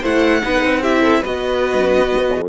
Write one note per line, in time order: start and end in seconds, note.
0.00 0.43 A3
0.00 0.41 E4
0.00 0.40 C5
0.00 0.83 F#5
0.41 0.63 B3
0.41 0.81 D#4
0.41 0.81 B4
0.63 1.23 C4
0.81 1.23 E4
0.81 1.01 G4
0.81 1.23 E5
1.02 1.20 A4
1.20 2.42 B3
1.20 2.42 F#4
1.20 2.40 B4
1.20 2.42 D#5